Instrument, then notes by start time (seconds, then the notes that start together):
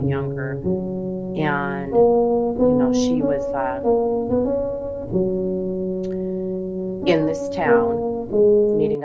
tuba
0.00 C#3
0.64 F#3
1.91 A#3
2.58 B3
3.19 C#4
3.84 A#3
4.29 B3
4.44 C#4
5.12 F#3
7.02 C#4
7.65 A#3
8.31 G#3